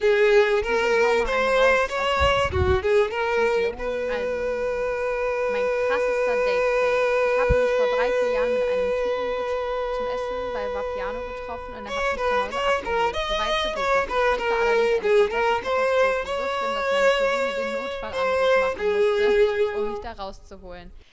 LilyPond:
\new Staff \with { instrumentName = "violin" } { \time 4/4 \tempo 4 = 96 gis'4 ais'4 c''4 cis''4 | fis'8 gis'8 ais'4 b'2~ | b'1~ | b'1~ |
b'2. cis''8 b'8 | cis''8 ais'8 dis''4 cis''8 b'8 ais'4 | gis'8 ais'8 c''4 cis''2~ | cis''4 c''4 gis'2 | }